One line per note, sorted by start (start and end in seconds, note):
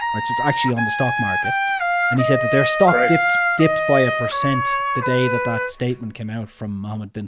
0.00 0.71 A#5
0.76 1.44 G#5
1.44 1.80 G5
1.80 2.15 F5
2.17 2.87 D#5
2.87 3.58 F5
3.58 4.30 D#5
4.31 5.01 C#5
5.01 5.73 B4